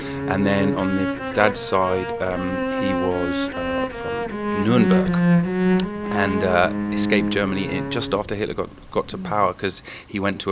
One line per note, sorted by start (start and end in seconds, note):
0.00 0.78 C#3
0.78 1.17 C#4
1.18 1.35 C4
1.35 1.53 B3
1.53 2.31 A#3
2.34 3.12 C4
3.12 3.51 C#4
3.52 3.90 C4
3.90 4.29 A#3
4.30 4.67 G#3
4.67 5.06 F#3
5.07 5.44 F3
5.44 5.83 F#3
5.83 6.60 G#3
6.61 7.39 G#2
7.40 8.18 C#3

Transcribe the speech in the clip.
and then on the dad's side, um, he was uh, from Nuremberg. And uh, escaped Germany just after Hitler got, got to power because he went to